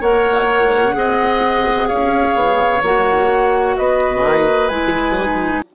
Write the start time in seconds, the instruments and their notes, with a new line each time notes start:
0.00 bassoon A#3, clarinet A#4, oboe C#5, flute F#5
0.93 bassoon C4, clarinet G#4, oboe D#5
1.88 bassoon C#4, oboe C#5, flute F5
2.34 bassoon B3
2.82 bassoon A#3, clarinet F#4, flute F#5
3.77 bassoon B3, oboe B4, flute D#5
4.25 bassoon A#3
4.68 bassoon G#3, clarinet E4, flute G#5
5.19 clarinet D#4